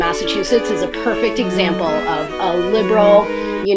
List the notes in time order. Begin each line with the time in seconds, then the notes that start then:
0.00 D4 F#4 A4 D5
0.23 C#4 E4
0.46 B3 D4 G#4
0.92 A3 E4 A4 C#5
1.36 F#3 F#4 D#5
1.83 G#3 B3 G#4 E5
2.06 A#3 C#4
2.26 B3 D#4 F#4 D#5
2.40 E4
2.53 F#4 B4
2.72 F#3 C#5
2.99 E4 A#4
3.19 G#3 D#4 B4
3.45 G#4
3.56 F#4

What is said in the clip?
massachusetts is a perfect example of a liberal you